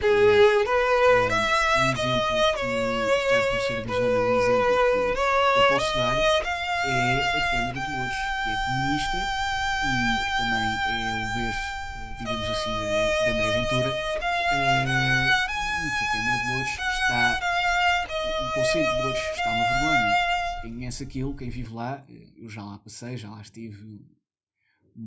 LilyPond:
\new Staff \with { instrumentName = "violin" } { \time 4/4 \tempo 4 = 93 gis'4 b'4 e''4 dis''4 | cis''2 b'2 | cis''4 dis''4 f''2 | g''1~ |
g''2. dis''4~ | dis''2 f''4 fis''4 | gis''2 fis''4 f''4 | dis''2 f''2 | }